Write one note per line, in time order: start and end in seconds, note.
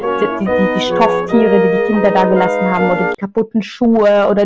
0.00 0.42 A#3
0.00 0.44 C#4
0.00 0.22 F#4
0.00 0.42 C#5
0.26 0.45 E4
0.44 1.28 B3
0.44 0.87 B3
0.44 0.87 D#4
0.44 0.86 D#5
0.87 1.29 F3
0.87 1.29 G#4
0.87 1.28 C#5
1.28 1.72 G3
1.28 1.92 A#3
1.28 1.92 A#4
1.28 2.32 D#5
1.72 2.77 G#3
1.92 2.76 D#4
1.92 2.76 B4
2.35 3.14 F5
2.76 3.14 A#3
2.76 3.14 D4
2.76 2.96 A#4
2.96 3.14 G#4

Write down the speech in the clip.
die, die, die Stofftiere, die die Kinder da gelassen haben oder die kaputten Schuhe oder